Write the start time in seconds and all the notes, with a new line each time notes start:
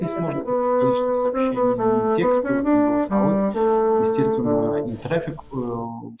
0.00 E4
0.44 B3
1.32 C4
1.53 B3
1.77 A3
2.20 B3
2.42 C#4
2.63 D4
3.09 G3
3.53 A3
4.41 D3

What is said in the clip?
не сможем количество сообщений, ни текстовых, ни голосовых. Естественно, и трафик э, в